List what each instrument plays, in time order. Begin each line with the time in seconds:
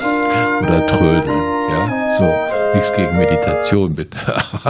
0.00 tuba D4, trombone F4, horn A#4, trumpet F5
0.59 tuba D#4, trombone D#4, trumpet G5
1.26 tuba D4, trombone F4, trumpet A#5
1.87 tuba C4, trombone D#4, horn D#5, trumpet G#5
2.20 tuba A#3, trumpet G5
2.49 tuba G#3, trombone C5, trumpet F5
3.13 tuba A#3, trombone A#4, horn D5
3.47 trombone G#4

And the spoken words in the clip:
oder Trödeln. Ja, so nichts gegen Meditation, bitte.